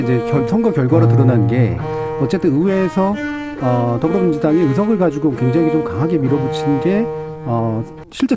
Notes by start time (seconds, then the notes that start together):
0.00 A#3
0.89 A#2
1.80 D#3
2.67 D#4
3.13 D4
3.59 C4
4.04 A#3
4.47 G#3
5.36 A#3
6.26 D#3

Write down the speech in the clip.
이제 결, 선거 결과로 드러난 게 어쨌든 의회에서 어, 더불어민주당이 의석을 가지고 굉장히 좀 강하게 밀어붙인 게 어, 실제